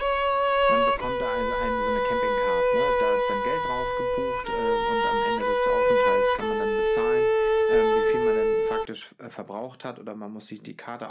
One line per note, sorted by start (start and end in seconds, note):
0.00 0.98 C#5
1.00 4.44 B4
4.44 5.40 A#4
5.40 6.38 B4
6.39 8.85 A4